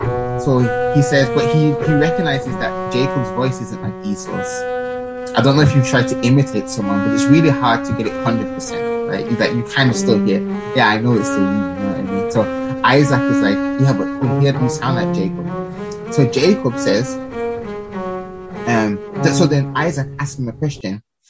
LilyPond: \new Staff \with { instrumentName = "double bass" } { \time 4/4 \tempo 4 = 97 b,4 b4 ais4 b4 | fis2. b4~ | b4 c'2 cis'4~ | cis'4 c'4 ais4 gis4 |
g4 gis4 cis'4 c'8 ais8 | c'4 cis'2 cis8 dis8 | f4 fis8 gis8 ais8 c'8 cis'8 c'8 | ais8 gis8 fis4 gis4 cis4 | }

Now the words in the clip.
So he says, but he he recognizes that Jacob's voice isn't like Esau's. I don't know if you try to imitate someone, but it's really hard to get it hundred percent, right? You that you kind of still hear, yeah, I know it's still you. You know what I mean? So Isaac is like, yeah, but you hear, you sound like Jacob. So Jacob says, um, so then Isaac asks him a question: